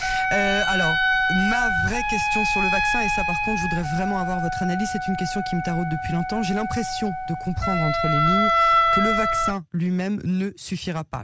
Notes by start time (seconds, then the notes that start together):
0.00 F#5
1.92 G#5
3.82 F#5
7.61 E5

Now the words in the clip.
Euh, alors, ma vraie question sur le vaccin, et ça par contre, je voudrais vraiment avoir votre analyse, c'est une question qui me taraude depuis longtemps. J'ai l'impression de comprendre entre les lignes que le vaccin lui-même ne suffira pas.